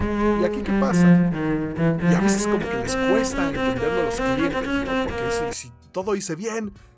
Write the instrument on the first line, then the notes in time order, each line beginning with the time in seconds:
cello
0.00 G#3
0.67 G3
0.90 F3
1.31 D#3
1.76 E3
2.01 F3
2.18 G3
2.38 G#3
2.63 A#3
2.87 C4
3.31 C#4
3.55 C4
3.76 A#3
4.18 C4
4.39 C#4
4.53 C4
4.64 C#4
4.86 C4
5.09 A#3